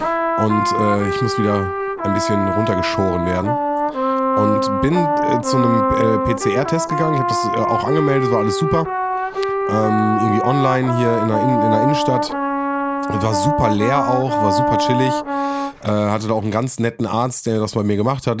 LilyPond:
\new Staff \with { instrumentName = "trombone" } { \time 4/4 \tempo 4 = 122 e'4 f'4 g'2 | e'2. d'4 | c'2 d'4 c'4~ | c'4 g'8 e'8 f'2 |
g'2 fis'4 g'4 | fis'2 e'4 d'4~ | d'4 cis'2 d'4 | cis'4 d'2 cis'4 | }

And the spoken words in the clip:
Und äh, ich muss wieder ein bisschen runtergeschoren werden. Und bin äh, zu einem äh, PCR-Test gegangen. Ich habe das äh, auch angemeldet, war alles super. Ähm, irgendwie online hier in der, in, in der Innenstadt. War super leer auch, war super chillig. Äh, hatte da auch einen ganz netten Arzt, der das bei mir gemacht hat.